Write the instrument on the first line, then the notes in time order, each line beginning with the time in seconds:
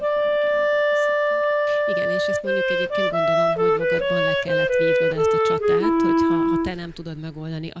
clarinet
0.00 D5
2.44 C5
2.89 D5
3.12 E5
3.56 A4
3.79 B4
4.00 C#5
4.47 C5
4.69 B4
5.15 A4
5.59 G#4
5.80 E4